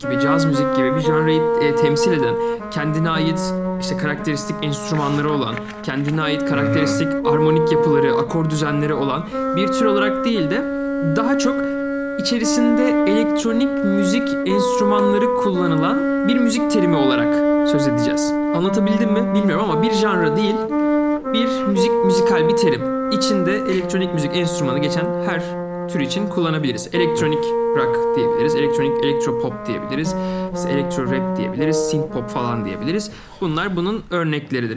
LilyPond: \new Staff \with { instrumentName = "bassoon" } { \time 4/4 \tempo 4 = 58 cis'8 c'8 ais4. gis8 fis4 | gis2 cis'4 ais4 | gis4 c'4 cis'2 | d'4 cis'4 b4 cis'4 |
d'2 g4 a4 | d'8 c'8 ais4 c'4 f4~ | f2 ais2~ | ais8 gis8 fis8 f8 fis8 dis8 gis4 | }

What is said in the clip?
gibi, caz müzik gibi bir janrayı e, temsil eden kendine ait işte karakteristik enstrümanları olan, kendine ait karakteristik armonik yapıları, akor düzenleri olan bir tür olarak değil de daha çok içerisinde elektronik müzik enstrümanları kullanılan bir müzik terimi olarak söz edeceğiz. Anlatabildim mi bilmiyorum ama bir janra değil, bir müzik müzikal bir terim. İçinde elektronik müzik enstrümanı geçen her tür için kullanabiliriz. Elektronik rock diyebiliriz, elektronik elektropop diyebiliriz, işte elektro rap diyebiliriz, synth pop falan diyebiliriz. Bunlar bunun örnekleridir.